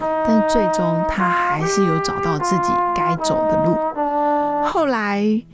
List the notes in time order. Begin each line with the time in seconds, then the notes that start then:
0.00 D#4
1.18 F4
1.60 G4
2.39 F4
3.18 D#4
3.94 D4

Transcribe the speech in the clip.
但最终他还是有找到自己该走的路。后来，